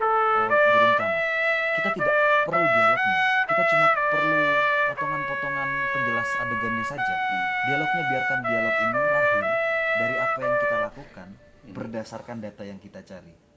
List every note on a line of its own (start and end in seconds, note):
0.00 0.49 A4
0.49 0.99 D5
0.99 1.98 E5
1.98 2.48 D5
2.52 2.96 E5
2.96 3.46 F#5
3.48 3.95 E5
3.95 4.94 D5
4.96 6.94 C#5
6.97 8.43 F#5
8.43 8.93 E5
8.93 9.42 D5
9.42 10.41 E5
10.41 10.91 D5